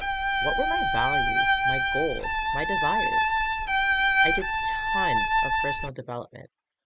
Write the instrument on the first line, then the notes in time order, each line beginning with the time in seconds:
violin
0.00 G5
2.23 A5
3.67 G5
4.41 A5